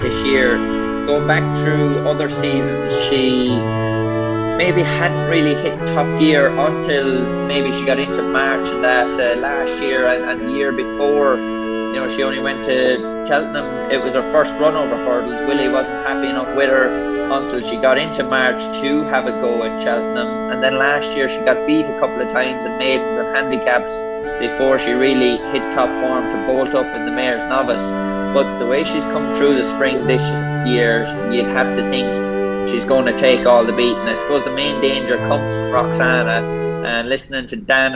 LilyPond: <<
  \new Staff \with { instrumentName = "clarinet" } { \time 4/4 \tempo 4 = 52 a'2 b'4 cis''8 d''16 e''16 | d''4 b'4 cis''4 a'4 | b'4 cis''2~ cis''16 e''8.~ | e''4~ e''16 fis''4 e''8 d''8 e''8.~ |
e''1~ | e''4 fis''4 g''4 fis''4 | e''2 fis''4 b'4~ | b'8 c''8 d''4 c''4 b'4 | }
  \new Staff \with { instrumentName = "violin" } { \time 4/4 e'4 fis'4 gis'4 a'4~ | a'4 gis'8 fis'8 gis'4 fis'4 | e'1~ | e'16 a'2 gis'4 a'8.~ |
a'1~ | a'1 | b'4 a'2 g'4~ | g'4 b'4. a'4 gis'8 | }
  \new Staff \with { instrumentName = "cello" } { \time 4/4 cis'4 d'2 e'4 | fis'4 e'4 cis'2 | b4 a2~ a8. b16~ | b16 cis'4 d'8 cis'8 d'4 cis'8.~ |
cis'1~ | cis'4 d'4 e'4 d'4~ | d'4 cis'4 d'2~ | d'8 e'8 f'4 e'2 | }
  \new Staff \with { instrumentName = "double bass" } { \time 4/4 a4 d4 cis8 b,8 a,4 | d4 e4 f4 fis4 | gis4 a2.~ | a4~ a16 d'8 cis'8 b4 a8.~ |
a1~ | a4 d'4 cis'4 d'4 | g4 a4 d4 g4~ | g4. gis8 a8 a,8 e4 | }
>>